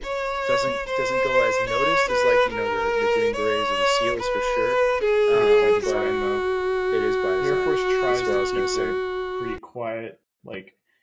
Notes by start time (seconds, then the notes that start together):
0.03 C#5
0.86 C5
1.67 C#5
2.07 B4
2.50 A#4
3.33 C#5
4.18 B4
5.00 G#4
5.82 F#4